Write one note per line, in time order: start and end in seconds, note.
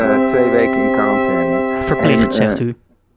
0.00 2.36 C4
0.00 2.37 C4
0.00 2.37 G4
0.00 2.35 E5